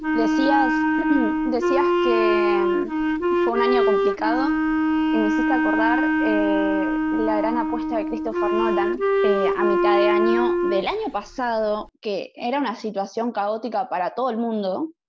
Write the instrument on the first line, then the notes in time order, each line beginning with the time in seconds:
clarinet
0.00 D#4
1.58 F4
2.86 D#4
3.19 F4
3.52 G4
4.19 D#4
8.31 F4
8.97 G4
9.57 F4